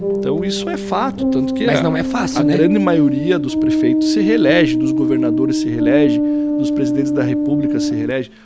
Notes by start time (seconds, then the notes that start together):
0.00 G3
1.18 C4
2.33 D4
3.48 D#4
5.77 D4